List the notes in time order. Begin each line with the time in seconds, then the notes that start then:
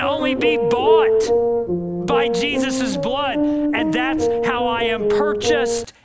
0.00 C#4
0.19 C4
0.40 A#3
0.83 A3
1.26 A#3
1.67 F3
2.09 A#3
2.52 C4
2.91 C#4
3.32 D4
3.76 D#4
4.18 A#3
4.57 B3
4.78 A#3
4.98 G#3
5.43 A#3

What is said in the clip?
only be bought by Jesus' blood. And that's how I am purchased